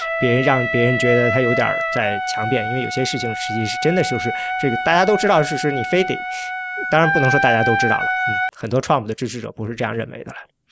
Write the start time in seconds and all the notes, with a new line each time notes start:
0.00 E5
2.01 F#5
7.02 G5
7.99 F#5